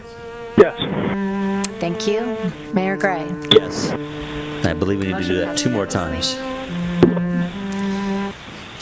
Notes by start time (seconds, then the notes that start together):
0.00 A#3
0.86 G3
1.68 A3
2.52 D3
5.03 D4
5.84 C4
6.68 F3
7.52 G3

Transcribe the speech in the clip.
Yes. Thank you. Mayor Gray. Yes. I believe we need to Motion do that passed two more unanimously.